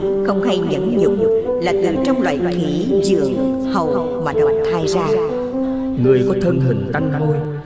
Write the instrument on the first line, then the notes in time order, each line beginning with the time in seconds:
tuba
0.00 G3
0.68 F#3
0.94 G3
1.17 A3
1.44 B3
1.67 G3
1.94 C4
2.38 F3
2.88 G3
3.34 C4
3.83 B3
4.32 A3
4.81 G3
5.05 A3
5.28 B3
5.51 C4
6.02 G3
6.47 C3
6.96 C4
7.19 A#3